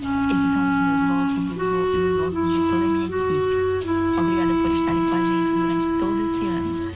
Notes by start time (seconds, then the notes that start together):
0.00 C#4
1.56 F#4
2.32 E4
3.08 F#4
3.84 E4